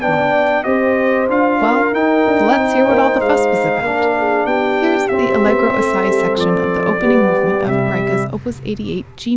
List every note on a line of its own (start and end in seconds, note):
0.00 0.64 B3
0.00 0.64 D4
0.00 0.64 D5
0.00 0.63 G5
0.63 1.28 C4
0.63 1.27 G4
0.63 1.59 C5
0.63 1.27 D#5
1.28 1.92 D4
1.28 1.92 F4
1.28 1.94 F5
1.59 2.55 A#4
1.92 2.24 D#4
1.92 3.84 D#4
1.92 3.20 G5
2.26 2.55 D4
2.55 2.87 C4
2.55 3.83 C5
2.89 3.20 A#3
3.20 3.81 G#3
3.20 4.46 F5
3.81 4.45 A#3
3.81 5.10 D4
3.81 4.15 A#4
4.18 4.46 G#4
4.45 5.09 B3
4.45 5.73 G4
4.45 5.08 G5
5.08 5.42 C4
5.08 7.00 C4
5.08 6.35 E5
5.45 5.76 B3
5.76 6.07 A3
5.76 7.04 A4
6.07 6.36 G3
6.36 6.99 F3
6.36 7.66 D5
7.00 7.65 G3
7.00 7.64 B3
7.00 8.32 G4
7.65 8.29 C3
7.65 8.31 G3
7.65 8.31 E5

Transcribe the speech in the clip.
world. Well, let's hear what all the fuss was about. Here's the Allegro Assai section of the opening movement of Reicha's Opus 88 G